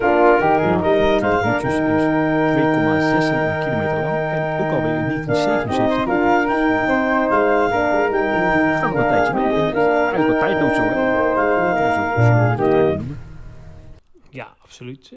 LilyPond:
<<
  \new Staff \with { instrumentName = "clarinet" } { \time 4/4 \tempo 4 = 148 ais'2 dis''4 f''4 | g''1~ | g''1~ | g''4 f''4 dis''4 f''4 |
g''2 f''2 | g''2 f''4 dis''4 | f''4 g''2. | f''2. dis''4 | }
  \new Staff \with { instrumentName = "flute" } { \time 4/4 f'4 g'8 gis'8 ais'4 c''8 ais'8~ | ais'1~ | ais'1~ | ais'4. gis'8 g'8 c''8 ais'4~ |
ais'4 c''2 ais'4~ | ais'2~ ais'8 gis'8 g'8 dis'8 | ais'2. c''4~ | c''4 ais'4. gis'8 g'4 | }
  \new Staff \with { instrumentName = "horn" } { \time 4/4 d'4 dis'2~ dis'8 d'8 | dis'1~ | dis'1~ | dis'4 d'4 dis'4 f'4 |
dis'2. d'4 | dis'2 d'4 dis'8 gis'8 | d'4 dis'2.~ | dis'2 d'4 ais4 | }
  \new Staff \with { instrumentName = "tuba" } { \time 4/4 ais4 dis8 f8 g4 gis8 ais8 | dis1~ | dis1~ | dis4 ais4 c'4 d'4 |
dis'4 c'4 gis4 ais8 gis8 | g8 f8 dis4 ais4 c'4 | ais4 dis'4 d'4 c'8 ais8 | gis8 f8 ais4 ais,4 dis4 | }
>>